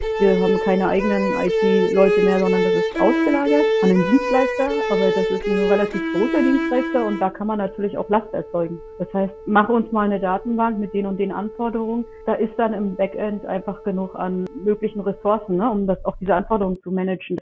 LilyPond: \new Staff \with { instrumentName = "violin" } { \time 4/4 \tempo 4 = 122 a'2 b'4 a'4 | gis'4 a'4 e'4 a'4 | b'4. a'4. gis'4 | e'2. a'4~ |
a'1~ | a'1~ | a'1~ | a'1 | }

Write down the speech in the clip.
Wir haben keine eigenen IT-Leute mehr, sondern das ist ausgelagert an einen Dienstleister. Aber das ist ein relativ großer Dienstleister und da kann man natürlich auch Last erzeugen. Das heißt, mach uns mal eine Datenbank mit den und den Anforderungen. Da ist dann im Backend einfach genug an möglichen Ressourcen, ne, um das auch diese Anforderungen zu managen.